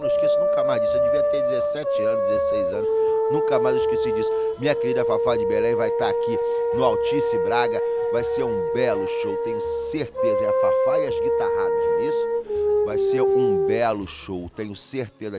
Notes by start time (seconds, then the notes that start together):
0.00 D5
1.82 C#5
2.72 A4
4.61 A#4
10.14 C5
11.06 A#4
12.46 G#4
12.89 G4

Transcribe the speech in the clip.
não esqueço nunca mais disso. Eu devia ter 17 anos, 16 anos, nunca mais eu esqueci disso. Minha querida Fafá de Belém vai estar aqui no Altice Braga, vai ser um belo show, tenho certeza. É a Fafá e as guitarradas, não é isso? Vai ser um belo show, tenho certeza